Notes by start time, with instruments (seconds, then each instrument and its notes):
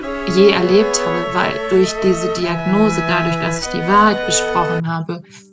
0.00 cello C#4, viola G#4, violin C#5, oboe E5
0.62 cello B3
1.20 cello A3, viola A4
1.83 violin D#5
2.41 cello E3, viola B4, violin E5, oboe G#5
3.61 cello B3, violin D#5, oboe F#5
4.22 viola A4